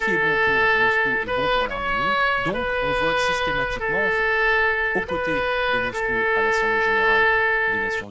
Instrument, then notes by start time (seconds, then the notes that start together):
oboe
0.00 A4
1.26 B4
1.69 C#5
2.53 B4
3.79 A4
5.07 B4
5.92 A4